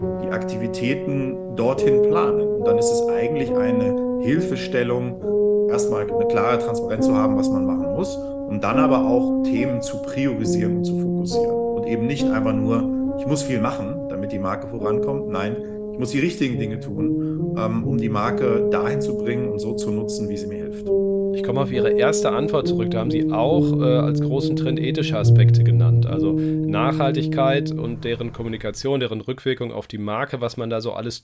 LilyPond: \new Staff \with { instrumentName = "tuba" } { \time 4/4 \tempo 4 = 69 fis2 gis4 ais4 | b4 fis4 gis4 ais4 | c'4 cis'4 c'4 cis'4 | f4 ais4 c'4 cis'4~ |
cis'4 gis2 cis8 dis8 | f8 cis8 gis2. | g4 gis4 f8 dis8 d4 | dis4 ais,4 dis2 | }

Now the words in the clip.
die Aktivitäten dorthin planen. Und dann ist es eigentlich eine Hilfestellung, erstmal eine klare Transparenz zu haben, was man machen muss, um dann aber auch Themen zu priorisieren und zu fokussieren. Und eben nicht einfach nur, ich muss viel machen, damit die Marke vorankommt. Nein, ich muss die richtigen Dinge tun, ähm, um die Marke dahin zu bringen und so zu nutzen, wie sie mir hilft. Ich komme auf Ihre erste Antwort zurück. Da haben Sie auch äh, als großen Trend ethische Aspekte genannt. Also Nachhaltigkeit und deren Kommunikation, deren Rückwirkung auf die Marke, was man da so alles